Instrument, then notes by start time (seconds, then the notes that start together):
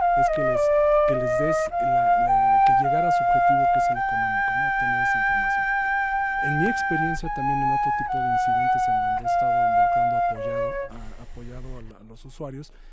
flute
0.00 F5
0.28 D#5
0.56 D5
1.11 D#5
1.70 F5
2.26 G5
2.83 F5
3.94 G5
7.23 G#5
8.07 F#5
9.23 F5
10.35 C#5